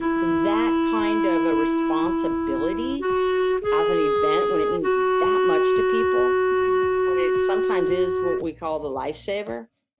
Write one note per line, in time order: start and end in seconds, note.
0.00 2.99 E4
2.99 3.59 F#4
3.61 4.81 G#4
4.81 8.41 F#4